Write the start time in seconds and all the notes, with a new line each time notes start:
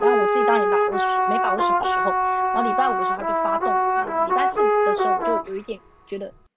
0.00 G#4
0.92 F#4
1.58 F4
1.83 F#4
3.20 E4
3.61 F#4
4.06 E4
4.30 F#4
4.56 G#4
4.98 F#4
5.20 E4